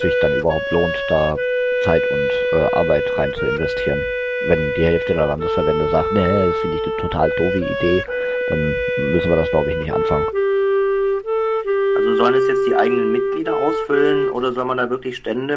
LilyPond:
\new Staff \with { instrumentName = "clarinet" } { \time 4/4 \tempo 4 = 134 b'4 cis''2 b'4~ | b'2.~ b'8 ais'8 | b'1 | a'1 |
b'4 cis''4 b'2~ | b'2 a'4 g'4~ | g'4 a'4 g'2~ | g'2 a'4 g'4 | }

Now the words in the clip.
sich dann überhaupt lohnt, da Zeit und äh, Arbeit rein zu investieren. Wenn die Hälfte der Landesverbände sagt, nee, das finde ich eine total doofe Idee, dann müssen wir das, glaube ich, nicht anfangen. Also sollen es jetzt die eigenen Mitglieder ausfüllen oder soll man da wirklich Stände